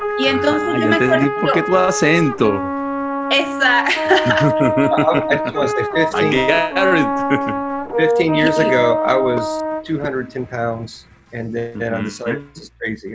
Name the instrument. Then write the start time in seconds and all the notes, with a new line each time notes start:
trombone
0.00 G#4
2.37 C#4
3.94 D#4
5.54 G#4
5.92 D#4
6.13 G#4
6.33 D#4
6.70 C#4
7.90 A#3
8.26 D#4